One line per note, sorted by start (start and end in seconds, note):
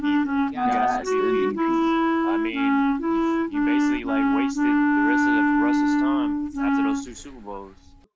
0.00 0.24 D4
0.24 0.49 C#4
0.53 1.02 B3
1.02 1.52 F#4
1.54 2.51 E4
2.51 2.99 C#4
2.99 3.49 E4
3.49 3.99 D4
4.03 4.53 C#4
4.53 6.52 D4
6.52 7.02 C#4